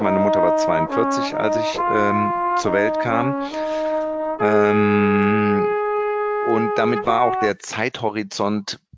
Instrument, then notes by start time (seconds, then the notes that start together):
trombone
0.00 D#4
0.88 C#4
1.31 D#4
1.77 F4
2.64 D#4
3.07 C#4
3.51 D#4
4.39 G#4
7.06 F#4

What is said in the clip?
Meine Mutter war 42, als ich ähm, zur Welt kam. Ähm, und damit war auch der Zeithorizont